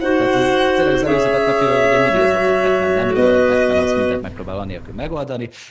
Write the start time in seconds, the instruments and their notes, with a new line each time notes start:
0.00 tuba D#4, clarinet F#4 C5, violin F#5
1.04 tuba C#4, clarinet G#4 C#5, violin E5
2.10 tuba F#3, clarinet F#4
3.14 tuba B3, clarinet B4, violin D#5